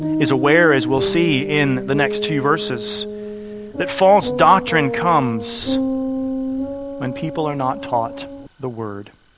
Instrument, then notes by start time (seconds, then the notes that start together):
tuba
0.00 D#4
0.95 G3
1.88 G#3
3.74 C#4
4.22 B3
4.67 A#3
5.65 C4
6.58 C#4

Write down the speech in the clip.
is aware, as we'll see in the next few verses, that false doctrine comes when people are not taught the word